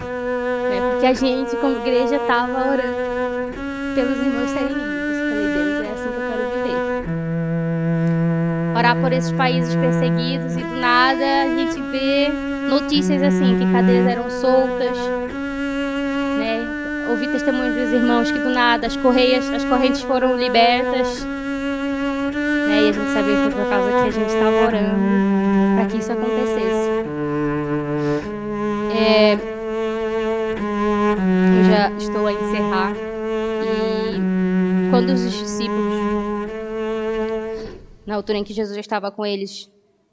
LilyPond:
\new Staff \with { instrumentName = "cello" } { \time 4/4 \tempo 4 = 51 b4 ais4 b4 cis'4 | d'4 b4 e2~ | e4 e'4 cis'4 fis4 | b4 cis'4 d'2 |
cis'4 b4 cis'4 d'8 cis'8 | b8 a8 g4 a4 d4 | gis4 a4 gis8 fis8 gis4 | a4 fis4 gis4 a4 | }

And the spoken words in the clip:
Né, porque a gente, como igreja, estava orando pelos irmãos serem livres. Falei, Deus, é assim que eu quero viver. Orar por esses países perseguidos e do nada a gente vê notícias assim, que cadeias eram soltas, né? Ouvi testemunhos dos irmãos que do nada as correias, as correntes foram libertas, né? E a gente sabia que foi por causa que a gente estava orando para que isso acontecesse. É, eu já estou a encerrar e quando os discípulos, na altura em que Jesus estava com eles,